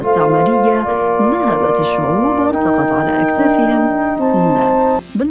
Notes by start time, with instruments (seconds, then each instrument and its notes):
0.00 tuba A3, trombone F4, horn C5, flute F5
0.84 tuba A#3, horn A#4, flute D5
2.51 tuba D#4, trombone D#4, flute G5
3.35 tuba D4
4.18 tuba C4, horn C5, flute A5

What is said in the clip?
استعمارية نهبت الشعوب وارتقت على أكتافهم. لا بل